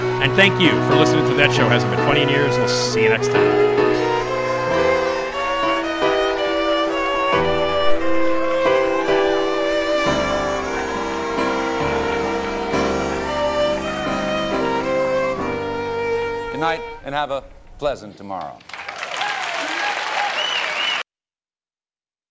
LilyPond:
\new Staff \with { instrumentName = "violin" } { \time 4/4 \tempo 4 = 113 fis'1 | b'4. a'8 gis'4. ais'8 | c''2 cis''4 dis''4 | d''4 cis''4 d''4 c''4~ |
c''4 d''2. | ais'1~ | ais'4 d''4 dis''4. ais'8 | c''4 ais'2. | }